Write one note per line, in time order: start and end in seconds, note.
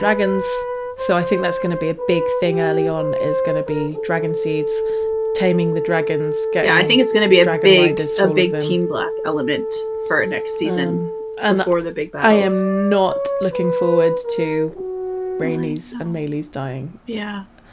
0.00 0.97 B4
0.97 1.95 C5
1.97 2.43 B4
2.43 2.93 G4
2.95 3.66 C5
3.66 3.91 A#4
3.93 12.29 A4
12.29 13.03 D5
13.04 13.51 C#5
13.51 14.24 B4
14.24 14.73 A#4
14.75 15.74 F#4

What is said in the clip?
dragons. So I think that's going to be a big thing early on. Is going to be dragon seeds, taming the dragons. Getting, Yeah, I think it's going to be a big, a big. Team Black element for next season um, and before the big battles. I am not looking forward to Rhaenys and know. Meleys dying Yeah.